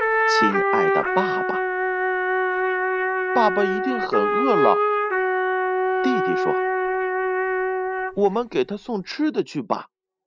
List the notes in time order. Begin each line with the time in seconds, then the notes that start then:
0.00 A4
0.53 G4
1.05 F#4
4.11 G#4
5.11 F#4